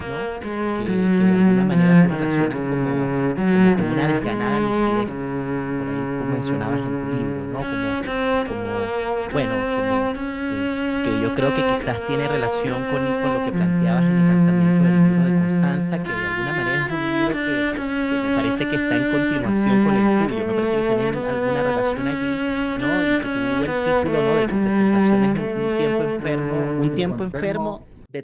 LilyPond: \new Staff \with { instrumentName = "cello" } { \time 4/4 \tempo 4 = 71 ais8 gis8 fis4 f8 dis8 cis4 | fis8 dis8 gis4 cis2~ | cis4 cis'8 c'8 ais4 c'4 | cis'4. c'8 ais4 c'4 |
f2. f'4 | e'8 d'8 cis'4 d'4 g4 | a4 b4 cis'4 d'8 cis'8 | b8 a8 g4 a4 d4 | }